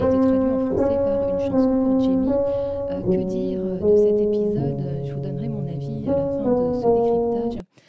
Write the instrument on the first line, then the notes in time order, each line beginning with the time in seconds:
tuba
0.00 C4
0.77 C#4
1.52 C4
2.26 C#4
3.06 F#3
3.80 G#3
4.56 C#3
6.06 C#4
6.44 B3
6.82 A#3